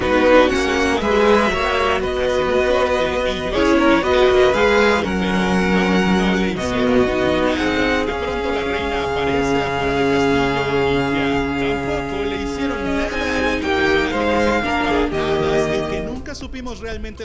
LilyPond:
<<
  \new Staff \with { instrumentName = "violin" } { \time 4/4 \tempo 4 = 119 b'4 fis''4 e''2 | dis''2. cis''4 | dis''4 f''4 fis''2~ | fis''4 dis''2 fis''4 |
f''1~ | f''1~ | f''4. dis''8 gis''4 g''4 | f''2 dis''2 | }
  \new Staff \with { instrumentName = "violin" } { \time 4/4 fis'2 b'4 cis''4 | b'2. gis'8 ais'8 | b'2 ais'2~ | ais'4 fis'2 gis'4~ |
gis'1~ | gis'1~ | gis'2. g'4 | c''4 ais'8 gis'8 g'2 | }
  \new Staff \with { instrumentName = "viola" } { \time 4/4 dis'4 cis'4 gis'4 fis'4~ | fis'2. e'4 | fis'4 gis'4 cis'2~ | cis'4 b4 dis'2 |
cis'1~ | cis'1~ | cis'2 dis'2~ | dis'4 d'4 ais2 | }
  \new Staff \with { instrumentName = "cello" } { \time 4/4 b4 ais4 gis4 ais4 | b2. cis'4 | b8 ais8 gis4 fis2~ | fis4 b,4 b4 c'4 |
cis'2 cis2~ | cis1~ | cis4 cis'4 c'4 ais4 | gis4 ais4 dis2 | }
>>